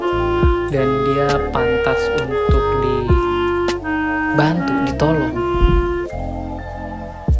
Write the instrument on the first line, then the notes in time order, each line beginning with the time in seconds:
clarinet
0.00 F4
0.74 G#4
1.54 A#4
2.27 G#4
3.04 F4
3.80 D#4
4.55 C#4
4.96 D#4
5.32 F4